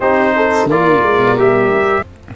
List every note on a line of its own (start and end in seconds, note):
0.00 0.66 C4
0.00 0.69 D#4
0.00 0.33 G4
0.00 0.69 C5
0.36 0.68 A4
0.68 1.02 A#3
0.68 1.37 F4
0.68 2.03 A#4
0.68 1.38 D5
1.02 1.36 G#3
1.37 2.03 G3
1.37 2.03 G4
1.37 2.03 E5